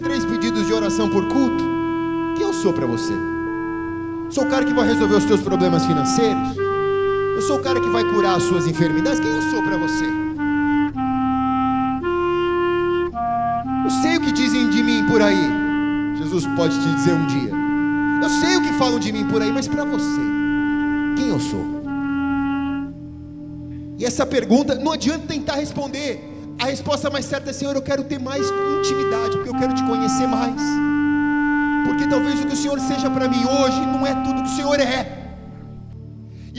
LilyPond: \new Staff \with { instrumentName = "clarinet" } { \time 4/4 \tempo 4 = 55 e'1 | d'4 c'4 g'4 f'4 | dis'4. d'8 c'4 f'4 | ais8 c'8 d'2 cis'4 |
d'4. cis'8 d'2 | cis'4 d'2.~ | d'2 g'4 c'4 | d'2 c'2 | }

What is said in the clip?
três pedidos de oração por culto? Quem eu sou para você? Sou o cara que vai resolver os teus problemas financeiros? Eu sou o cara que vai curar as suas enfermidades? Quem eu sou para você? Eu sei o que dizem de mim por aí. Jesus pode te dizer um dia. Eu sei o que falam de mim por aí, mas para você, quem eu sou? E essa pergunta, não adianta tentar responder. A resposta mais certa é: Senhor, eu quero ter mais intimidade, porque eu quero te conhecer mais porque talvez o que o Senhor seja para mim hoje não é tudo que o Senhor é, e